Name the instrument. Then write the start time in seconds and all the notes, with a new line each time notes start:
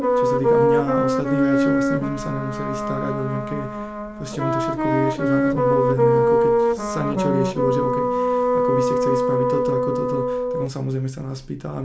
bassoon
0.00 B3
0.42 A#3
0.86 C4
1.22 C#4
2.00 G#3
4.37 E4
4.76 D#4
5.16 C#4
5.54 B3
5.96 A#3
6.76 G#3
7.14 F#3
7.54 B3